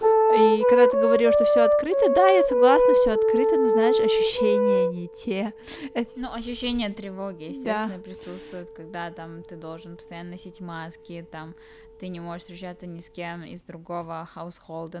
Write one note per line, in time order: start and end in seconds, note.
0.01 0.59 A4
0.59 0.90 B4
0.90 1.21 C#5
1.23 1.85 D5
1.89 2.48 C#5
2.48 3.10 B4
3.10 4.34 A4
4.35 4.94 B4
4.94 13.60 A4